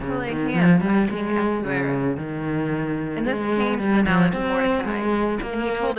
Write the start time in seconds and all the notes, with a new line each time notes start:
0.00 C#3
0.29 D#3
0.54 F3
0.80 G3
1.10 G#3
1.64 C#3
2.16 D#3
3.24 G#3
3.78 G3
4.06 F3
4.32 C4
4.84 G#3
5.42 A#3